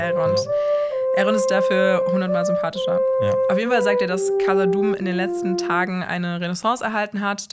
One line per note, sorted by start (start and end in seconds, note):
0.00 0.45 C5
0.45 0.90 D5
0.90 2.25 C5
2.25 2.71 D5
2.74 3.64 C5
3.64 4.08 B4
4.08 4.99 G4
5.00 5.90 F4